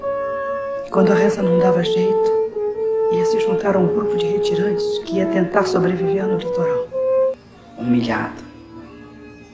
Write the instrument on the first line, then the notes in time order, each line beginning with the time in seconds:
horn
0.00 C#5
0.92 A4
1.39 B4
1.82 A4
2.51 G#4
2.74 A4
3.67 G#4
5.04 E4
5.50 F#4
5.95 G4
6.18 A4
6.41 B4
6.91 C5